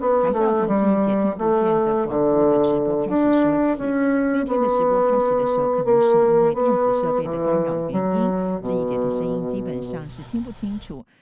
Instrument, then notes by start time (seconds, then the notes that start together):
bassoon
0.00 B3
0.32 A3
0.67 G3
1.38 A3
2.09 D3
3.08 D4
3.77 C#4
4.47 B3
5.84 A#3
6.53 B3
7.24 E3
7.92 F#3
8.61 B2